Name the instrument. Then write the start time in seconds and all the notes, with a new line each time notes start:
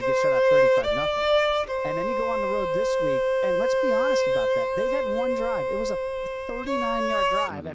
violin
0.00 C5
0.83 D5
1.67 C5
6.66 C#5